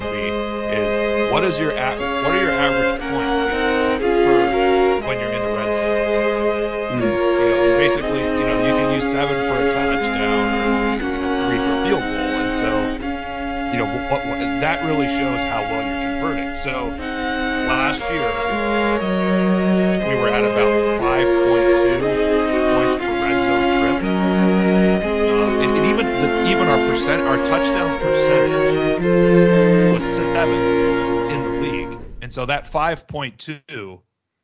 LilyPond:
<<
  \new Staff \with { instrumentName = "violin" } { \time 4/4 \tempo 4 = 60 dis''2 f''4 fis''4 | f''4 dis''2 cis''4 | dis''4 f''2 fis''4~ | fis''4 f''2.~ |
f''4 fis''4 f''4 dis''4~ | dis''4 cis''4 dis''4 f''4 | dis''2 f''4 cis''4 | c''8 cis''16 dis''16 c''4 ais'2 | }
  \new Staff \with { instrumentName = "violin" } { \time 4/4 c''2 cis''8 c''8 ais'4 | gis'8 ais'8 c''2 ais'4 | gis'2. fis'4 | gis'1~ |
gis'2 cis''2 | c''4 ais'4 gis'8 fis'8 f'4 | ais'4 gis'8 fis'8 f'4. ais'8~ | ais'4 a'4 f'2 | }
  \new Staff \with { instrumentName = "viola" } { \time 4/4 gis'2. cis'8 dis'8 | f'8 fis'8 gis'2 f'4 | dis'4 cis'4 c'4 cis'4 | dis'4 cis'2.~ |
cis'4 dis'4 ais'2 | gis'4 f'4 dis'4 cis'4~ | cis'4 c'2 cis'4 | fis'4 f'8 dis'8 cis'2 | }
  \new Staff \with { instrumentName = "cello" } { \time 4/4 gis2 cis'4 ais8 c'8 | cis'4 gis2 ais4 | c'4 cis'4 gis4 ais4 | c'4 cis'2.~ |
cis'4 c'4 ais8 gis8 fis4 | gis4 ais4 c'4 cis'4 | fis4 gis4 a4 ais4 | dis4 f4 ais,2 | }
>>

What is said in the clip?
me, is what is your at what are your average points per when you're in the red zone. Mm. You know, you basically, you know, you can use seven for a touchdown or you know three for a field goal, and so, you know, what, what, that really shows how well you're converting. So last year we were at about 5.2 points per red zone trip, um, and, and even the even our percent our touchdown percentage was seventh in the league. And so that 5.2,